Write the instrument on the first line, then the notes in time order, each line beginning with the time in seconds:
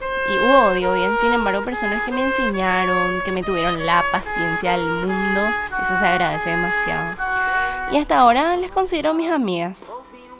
oboe
0.00 C5
0.81 A#4
1.71 G#4
2.10 C5
2.52 C#5
3.42 D#5
3.78 C#5
4.24 G#4
4.64 A#4
5.07 G#4
5.70 F#4
6.31 G#4
7.17 F#4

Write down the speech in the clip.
y hubo odio, bien, sin embargo, personas que me enseñaron, que me tuvieron la paciencia del mundo, eso se agradece demasiado. Y hasta ahora les considero mis amigas.